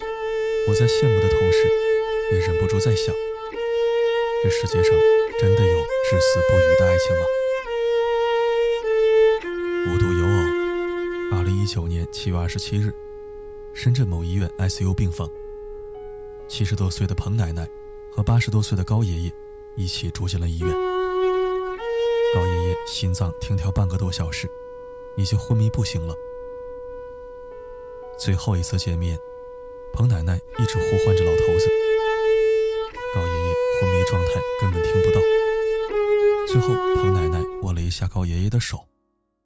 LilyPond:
\new Staff \with { instrumentName = "violin" } { \time 4/4 \tempo 4 = 51 a'2. ais'4 | a'8 ais'8 c''4. ais'4 a'8 | f'2 gis'2~ | gis'1~ |
gis'4. fis'4 ais'4 b'8~ | b'1~ | b'2 a'2 | b'4. a'4 gis'8 fis'4 | }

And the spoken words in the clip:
我在羡慕的同时。也忍不住在想：这世界上真的有至死不渝的爱情吗？无独有偶，二零一九年七月二十七日，深圳某医院 ICU 病房，七十多岁的彭奶奶和八十多岁的高爷爷一起住进了医院。高爷爷心脏停跳半个多小时，已经昏迷不醒了。最后一次见面，彭奶奶一直呼唤着老头子。高爷爷昏迷状态根本听不到。最后，彭奶奶握了一下高爷爷的手。